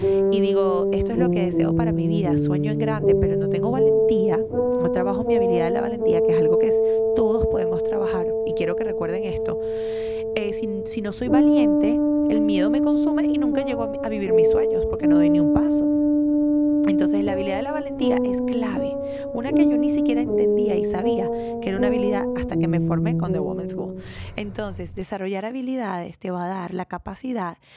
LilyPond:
\new Staff \with { instrumentName = "tuba" } { \time 4/4 \tempo 4 = 80 g4. f8 e4 d4 | g4 a4 b4 ais4 | a1~ | a2. d'4~ |
d'2 cis'4 a4 | d'2. cis'4 | b4 cis'4 d'4 gis4 | ais4 b4 e4 fis4 | }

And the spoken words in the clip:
y digo, esto es lo que deseo para mi vida, sueño en grande, pero no tengo valentía, no trabajo mi habilidad de la valentía, que es algo que es, todos podemos trabajar. Y quiero que recuerden esto. Eh, si, si, no soy valiente, el miedo me consume y nunca llego a, a vivir mis sueños porque no doy ni un paso. Entonces la habilidad de la valentía es clave, una que yo ni siquiera entendía y sabía que era una habilidad hasta que me formé con The Women's School. Entonces desarrollar habilidades te va a dar la capacidad